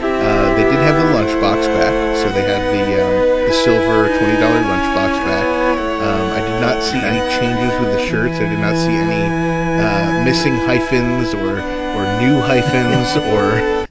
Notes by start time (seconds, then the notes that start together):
0.00 C4 E4 G4 E5
0.57 B3
1.18 A3 C5 F#5
2.31 B3 D#4 B4
3.47 E4 G#5
4.07 D#4
4.62 C#4 C#5
5.21 B3
5.76 A3 F#5
6.92 B3 D#4 B4
8.07 E3 E4 G#5
10.42 E4
11.54 B3 D4 F#5
13.29 A4